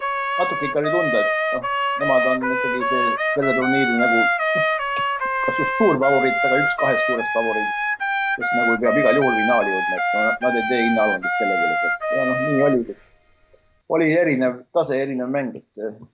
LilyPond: \new Staff \with { instrumentName = "trumpet" } { \time 4/4 \tempo 4 = 150 cis''2 dis''2 | cis''4 dis''4 b'4 cis''4 | dis''8 e''8 fis''4 f''4 dis''4 | cis''4 c''2 f''4~ |
f''4 dis''4 gis''2 | g''4 f''4 dis''4 g''4 | gis''4 f''4 g''2 | f''2 dis''2 | }